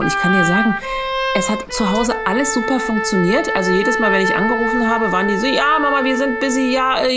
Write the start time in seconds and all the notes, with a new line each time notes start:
0.00 G4
0.81 C5
1.68 B4
2.09 A4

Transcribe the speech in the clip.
und ich kann dir sagen, es hat zu Hause alles super funktioniert. Also jedes Mal, wenn ich angerufen habe, waren die so, ja, Mama, wir sind busy, ja, äh,